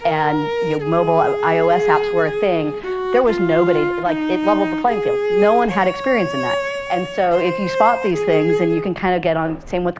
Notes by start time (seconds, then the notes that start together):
0.00 A#4
0.79 G#4
2.83 F#4
3.27 F4
4.05 D#4
4.88 G#4
5.68 C#5
7.32 C5
8.12 G#4